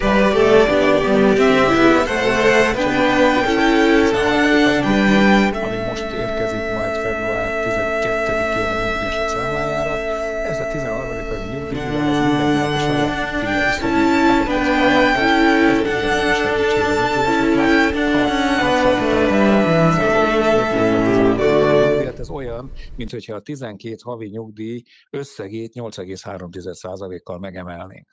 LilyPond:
<<
  \new Staff \with { instrumentName = "violin" } { \time 4/4 \tempo 4 = 87 d''2 e''4 fis''4 | g''2 fis''4 g''4 | e''1~ | e''1~ |
e''4 fis''2~ fis''8 g''8 | a''4 g''2 fis''4 | a''4. g''8 fis''2 | e''2. d''4 | }
  \new Staff \with { instrumentName = "violin" } { \time 4/4 b'8 a'8 g'2 c''4 | b'4 a'2 b'4 | a'1~ | a'1~ |
a'1~ | a'4 b'4 a'2~ | a'2. b'4~ | b'4 a'4. g'8 fis'4 | }
  \new Staff \with { instrumentName = "viola" } { \time 4/4 g'4 d'8 b8 c'8 e'8 a'4 | d'4 e'4 d'2 | cis'1~ | cis'1~ |
cis'4 d'2. | e'4 d'4 e'4 d'4~ | d'4 e'4 d'2~ | d'2 cis'4 a4 | }
  \new Staff \with { instrumentName = "cello" } { \time 4/4 g8 a8 b8 g8 c'8 b8 a4 | b4 cis'4 d'4 g4 | a1~ | a1~ |
a4 d2 d'4 | cis'4 b4 cis'4 d'4~ | d'4 cis'4 d'8 cis'8 b8 a8 | g8 e8 a4 a,4 d4 | }
>>